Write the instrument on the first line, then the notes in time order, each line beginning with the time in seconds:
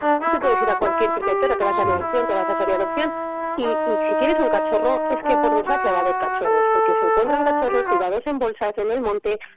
trombone
0.01 D4
0.21 E4
0.41 F#4
0.83 E4
1.21 G4
1.60 F4
2.00 E4
3.64 D#4
5.23 D4
5.66 F#4
6.43 A4
7.26 D4
7.67 G4
7.87 F4